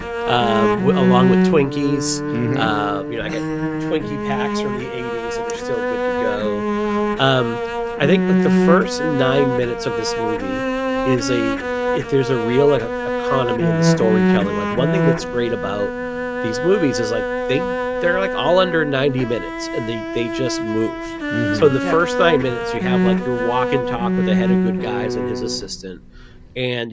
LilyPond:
\new Staff \with { instrumentName = "cello" } { \time 4/4 \tempo 4 = 75 ais8 gis8 fis4 d2 | dis4 gis4 ais4 b4 | gis4 ais4 fis4 b4 | ais4 c'4 cis'8 b8 ais4 |
b4 e8 fis8 gis8 e8 b4~ | b1 | e'2~ e'8 d'8 cis'8 b8 | ais8 fis8 b4 fis4 b,4 | }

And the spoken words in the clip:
Um, w- along with Twinkies. Mhm. Uh, you know, I got Twinkie packs from the '80s that are still good to go. Um, I think like the first nine minutes of this movie is a if there's a real like, economy in the storytelling. Like one thing that's great about these movies is like they they're like all under 90 minutes and they they just move. Mhm. So in the Yeah. first nine minutes, you have like your walk and talk with the head of good guys and his assistant, and